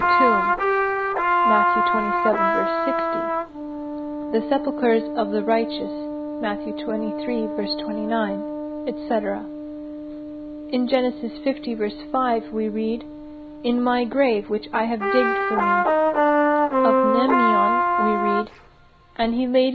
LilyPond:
\new Staff \with { instrumentName = "trombone" } { \time 4/4 \tempo 4 = 104 f'4 g'4 f'2 | e'2 d'2~ | d'1~ | d'1~ |
d'1~ | d'1~ | d'2 g'4 f'8 dis'8 | d'4 c'4 f'2 | }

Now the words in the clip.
tomb, Matthew 27 verse 60. The sepulchres of the righteous, Matthew 23 verse 29, etc. In Genesis 50 verse 5 we read, in my grave which I have digged for me. Of Mnemeion we read, And he laid